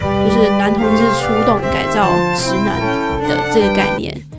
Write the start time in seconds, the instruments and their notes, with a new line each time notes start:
0.00 double bass G3, saxophone G4, flute B4, violin D5
0.78 double bass A3, flute C5, violin F5
1.17 double bass B3, flute D5
1.59 double bass C4, flute C5, violin E5
2.00 double bass F3, saxophone F4, violin A5
2.41 double bass C4, saxophone E4, violin G5
2.73 flute A#4
2.79 double bass C#4, flute A4
3.19 double bass D4, saxophone D4, violin F#5
3.57 double bass G3, flute B4, violin G5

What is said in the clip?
就是男同志出动改造直男的这个概念。